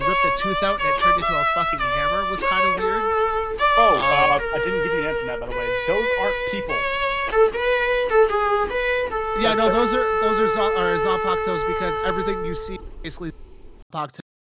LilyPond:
\new Staff \with { instrumentName = "viola" } { \time 4/4 \tempo 4 = 150 cis''4 d''4 cis''8 d''8 e''4~ | e''8 d''4. cis''4 a'4~ | a'4 d''4 cis''4 ais'4~ | ais'4.~ ais'16 b'2~ b'16~ |
b'8. cis''4. a'8 b'4~ b'16~ | b'16 a'8 gis'4 b'4 a'4~ a'16~ | a'1~ | a'1 | }